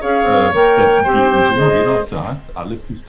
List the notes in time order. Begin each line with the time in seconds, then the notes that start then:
0.00 C#4 G#4 C#5 F5
0.23 C4
0.53 A#3 A#4 G5
1.03 C4 G4 C5
1.54 G#3 G#4 D#5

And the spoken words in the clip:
die uns immer wieder sagt, alles ist